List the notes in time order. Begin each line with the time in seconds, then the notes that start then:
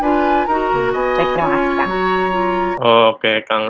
0.00 D4 F4 B4 G#5
0.45 D#4 F#4 A#4 A#5
0.72 A#3
0.92 B3 D#5 G#5
1.38 C#4 F4 C#5
1.85 F#3 F#4 A#5
2.31 F4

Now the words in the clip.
Hmm. Baik, terima kasih, Kang. Oke, Kang.